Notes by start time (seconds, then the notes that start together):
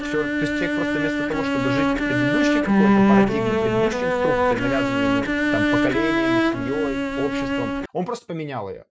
0.00 D4
1.32 C#4
1.98 D4
2.66 G3
3.28 A3
3.91 B3
4.58 C#4
5.25 D4
5.92 E4
6.53 C#4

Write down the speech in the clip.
Все, то есть человек просто вместо того, чтобы жить предыдущей какой-то парадигмой, предыдущей инструкции, навязанной ему там поколениями, семьей, обществом, он просто поменял ее.